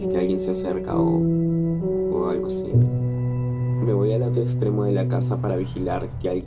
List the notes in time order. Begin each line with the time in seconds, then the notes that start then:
0.00 F#3
0.90 E3
1.80 F#3
2.72 B2